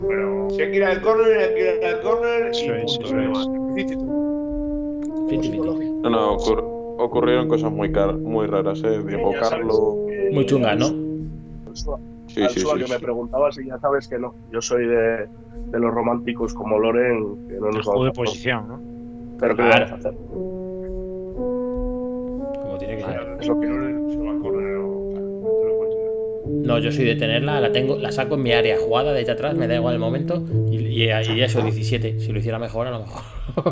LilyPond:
\new Staff \with { instrumentName = "tuba" } { \time 4/4 \tempo 4 = 59 g4 a4 ais4 c'4 | d'4 dis'4 ais4 dis4~ | dis4 ais8 gis8 g8 dis8 ais4~ | ais1~ |
ais1 | fis4 b4 cis'4 d'4 | g4 a4 d4 gis4 | a4 e4 a,2 | }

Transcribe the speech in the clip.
Pero si hay que ir al córner, hay que ir al córner y punto. no. Juego psicológico. No, no, ocur- ocurrieron cosas muy, car- muy raras, ¿eh? Diego Carlos. que- Muy chungas, ¿no? Sí, sí, sí, que sí. me preguntabas y ya sabes que no. Yo soy de, de los románticos como Loren, que no nos Juego vamos de a posición, ¿no? Pero ¿qué Claro. vamos a hacer? Como tiene que Ya, ser. Es lo que no se va al córner o tal. Ya te lo cuento ya. No, yo soy de tenerla, la tengo, la saco en mi área jugada desde atrás, me da igual el momento. Y, y, y eso, 17. Si lo hiciera mejor, a lo mejor.